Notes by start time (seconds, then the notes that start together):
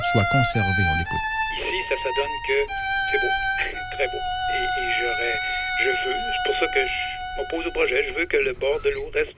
0.00 F5
0.53 G5
1.05 A5
1.62 A#5
2.67 G5
3.73 F#5